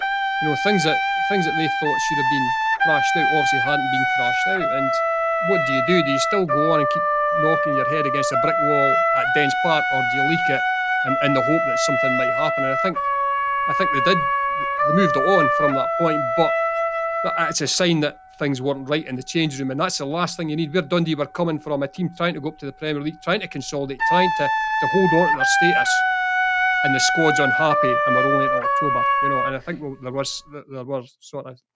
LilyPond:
\new Staff \with { instrumentName = "trumpet" } { \time 4/4 \tempo 4 = 65 g''2 a''4 g''4 | fis''4 e''2 d''4~ | d''4 e''4 fis''2 | e''2 cis''2 |
d''4 e''2 fis''4~ | fis''1~ | fis''2 a''4. g''8 | fis''2 d''4 cis''4 | }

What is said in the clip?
you know, things that things that they thought should have been thrashed out obviously hadn't been thrashed out. And what do you do? Do you still go on and keep knocking your head against a brick wall at Dens Park, or do you leak it and in the hope that something might happen? And I think, I think they did. They moved it on from that point, but it's a sign that things weren't right in the change room, and that's the last thing you need. Where Dundee were coming from, a team trying to go up to the Premier League, trying to consolidate, trying to to hold on to their status, and the squad's unhappy, and we're only in October, you know. And I think there was there were sort of